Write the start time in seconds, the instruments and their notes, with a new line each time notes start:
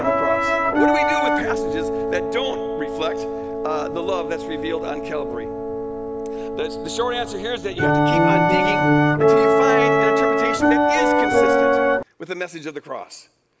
0.00 tuba C#4, trombone E4, horn A4, trumpet E5
0.72 trombone D4, tuba D4, trumpet F#5
1.40 tuba A3, trombone C#4, trumpet E5
7.77 tuba D3, trombone D4, trumpet F#5
8.11 tuba E3
8.47 tuba F#3
8.81 tuba D3
9.17 tuba A3, trombone C#4, trumpet E5
10.58 trombone D4, tuba D4, trumpet F#5
10.94 horn B4
11.29 tuba A#3, trombone C#4, horn C#5